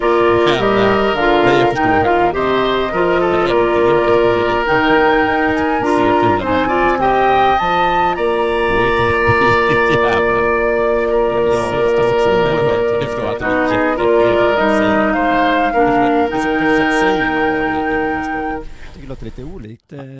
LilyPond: <<
  \new Staff \with { instrumentName = "flute" } { \time 4/4 \tempo 4 = 103 d''4 dis''4 f''4 g''8 f''8 | dis''2 d''2 | g''4. gis''8 ais''4 gis''4 | g''4 a''4 ais''2~ |
ais''4 d''2.~ | d''2. dis''4 | d''4 dis''4 f''2 | g''1 | }
  \new Staff \with { instrumentName = "oboe" } { \time 4/4 ais'1 | c''4 ais'8 a'8 ais'2~ | ais'2. c''8 d''8 | dis''2 d''2~ |
d''2. ais'4~ | ais'2. fis'8 gis'8 | ais'2 c''4 ais'4~ | ais'1 | }
  \new Staff \with { instrumentName = "clarinet" } { \time 4/4 f'4 g'4 f'4 dis'8 f'8 | g'4 f'2. | dis'2 f'4 dis'8 f'8 | g'4 f'2.~ |
f'1~ | f'2. dis'4 | f'4 dis'2 d'4 | dis'1 | }
  \new Staff \with { instrumentName = "bassoon" } { \time 4/4 ais4 g4 d4 dis4 | c4 f4 ais2 | dis4 dis'4 d'4 c'4~ | c'4 f4 ais2~ |
ais1~ | ais2. b4 | ais8 gis8 g4 gis4 ais4 | dis1 | }
>>